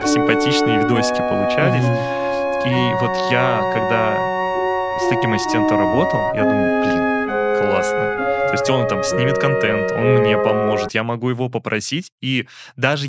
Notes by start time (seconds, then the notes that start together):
0.00 D4 F#4 A4 F#5
0.91 B3 D#5 G#5
1.81 C#4 F4 C#5
2.70 F#3 F#4 A#5
4.55 F#4
5.00 F4
5.44 D#4 D#5
5.94 C#4
6.36 C4 G#4 G#5
7.26 G#3 C5 F#5
8.17 C#4 C#5 F5
8.64 D#5
9.10 F#3 A#4
9.98 G#3 G#4 C5
10.45 F#4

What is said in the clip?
симпатичные видосики получались. Мгм. И вот я, когда с таким ассистентом работал, я думаю, блин, классно. То есть он там снимет контент, он мне поможет, я могу его попросить, и даже